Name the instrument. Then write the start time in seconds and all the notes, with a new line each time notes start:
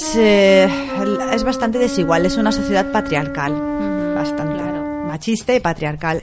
bassoon
0.00 D#4
0.43 C#4
0.85 C4
1.72 C#4
3.44 D4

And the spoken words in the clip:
eh, es bastante desigual, es una sociedad patriarcal, bastante claro. machista y patriarcal.